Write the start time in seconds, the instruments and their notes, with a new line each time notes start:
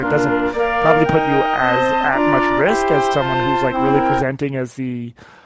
0.00 bassoon A#2, clarinet D4, oboe F4, flute A#4
0.52 bassoon A#3, clarinet A#4, oboe D5, flute F5
1.04 bassoon D#4, oboe D#5, flute G5
1.59 bassoon C4, clarinet C5, flute A5
2.10 bassoon D4, clarinet F4, oboe D5, flute A#5
2.64 bassoon E4, clarinet G4, oboe C5, flute G5
3.17 clarinet F4, bassoon F4, flute A5
3.70 bassoon C4, clarinet E4, flute G5
3.94 oboe A#4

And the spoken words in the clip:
It doesn't probably put you as at much risk as someone who's like really presenting as the